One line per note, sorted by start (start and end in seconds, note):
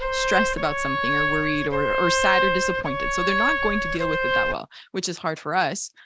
0.00 0.56 C5
0.56 1.71 C#5
1.71 2.84 C5
2.84 3.98 C#5
3.98 4.54 C5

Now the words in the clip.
stressed about something or worried or, or sad or disappointed. So they're not going to deal with it that well, which is hard for us.